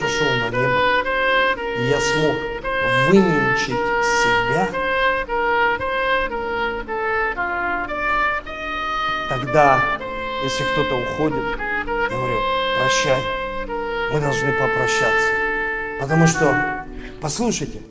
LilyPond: \new Staff \with { instrumentName = "oboe" } { \time 4/4 \tempo 4 = 114 ais'4 b'4 c''4 ais'4~ | ais'4 c''4 a'4 ais'4~ | ais'4 c''4 ais'4 c''4 | ais'4 a'4 f'4 d''4 |
dis''2 d''4 c''4~ | c''4. ais'8 gis'8 ais'8 c''4~ | c''2 ais'4 a'4~ | a'2~ a'8 g'8 fis'4 | }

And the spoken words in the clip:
ушел на небо, и я смог выненчить себя, тогда, если кто-то уходит, я говорю, прощай, мы должны попрощаться. Потому что, послушайте,